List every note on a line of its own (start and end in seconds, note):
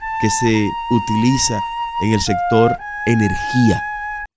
0.00 0.50 A5
0.53 2.26 A#5
2.26 2.76 F5
2.78 4.26 G#5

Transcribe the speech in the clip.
que se utiliza en el sector energía.